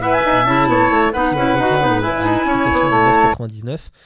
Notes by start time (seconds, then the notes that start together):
0.00 E4 B4 E5 F#5
0.12 G#5
0.25 D#4
0.44 C#4 E4 A5
0.67 B3 C#5
0.90 A3
1.11 B3 D#4 B4 F#5
1.35 C#4 E4
1.58 D#4 F#4
1.80 B3 D#4
2.01 E4 G#5
2.23 D#4
2.45 C#4 C#5
2.72 B3
2.89 A3 A5